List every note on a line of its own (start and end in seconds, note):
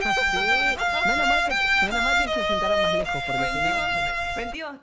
0.00 0.76 G5
0.78 1.49 F5
1.49 1.87 G5
1.91 2.26 F5
2.26 3.02 D#5
3.04 4.55 F5